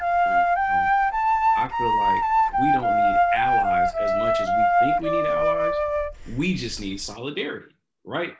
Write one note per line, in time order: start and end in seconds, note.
0.00 0.55 F5
0.55 1.11 G5
1.11 1.66 A5
1.71 2.22 A#5
2.22 2.49 A5
2.52 2.80 G5
2.81 3.36 F5
3.36 3.63 G5
3.64 3.91 F5
3.93 4.45 E5
4.45 5.01 F5
5.02 6.13 D5